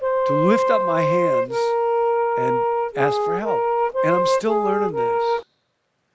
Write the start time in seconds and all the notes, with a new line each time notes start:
0.00 C5
1.48 A#4
2.92 G#4
3.42 A#4
3.93 C5
4.43 G#4
4.91 A#4